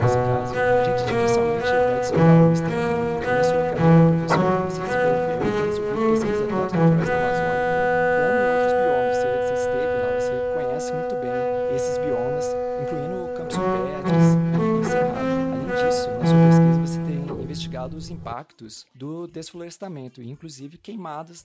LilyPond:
\new Staff \with { instrumentName = "double bass" } { \time 4/4 \tempo 4 = 111 b,4 b4 ais4 b4 | e4 ais4 b4 e4 | fis4 b4 gis4 a8 gis8 | fis8 e8 b2.~ |
b1~ | b1~ | b4 fis4 e4 a8 b8 | c'4 b4 e2 | }